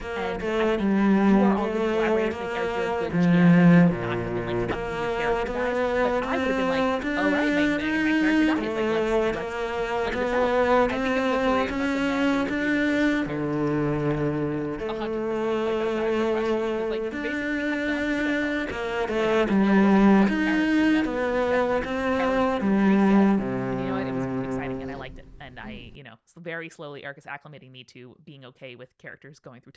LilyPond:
\new Staff \with { instrumentName = "cello" } { \time 4/4 \tempo 4 = 77 ais8 a8 g4 a4 ais4 | f4 ais,4 ais4 b4 | c'4 d'4 dis'4 a4 | ais4 b4 c'4 cis'4 |
d'4 d2 a4~ | a2 d'2 | ais8 a8 g4 dis'4 b4 | c'4 g4 c2 | }